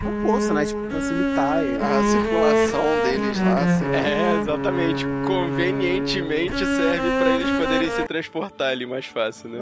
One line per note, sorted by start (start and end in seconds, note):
0.01 0.90 G#3
0.90 1.80 C#4
1.80 2.24 G#3
2.24 2.69 A3
2.69 3.13 A#3
3.14 3.35 G#3
3.35 3.57 F#3
3.58 3.80 F3
3.80 4.03 C#3
4.04 4.46 G#3
4.46 6.47 C#3
6.51 6.96 C#4
6.96 7.41 C4
7.41 7.62 C#4
7.62 7.84 C4
7.84 8.06 A#3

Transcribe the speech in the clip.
É um poço, né? Tipo, facilitar. E... A circulação deles lá, sei lá. É, exatamente. Convenientemente serve para eles poderem se transportar ali mais fácil, né?